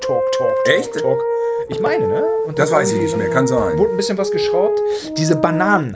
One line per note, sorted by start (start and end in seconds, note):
0.00 0.83 C5
0.84 1.67 A#4
1.67 2.50 A4
2.52 4.16 A#4
4.16 4.99 G#4
5.02 5.83 D#4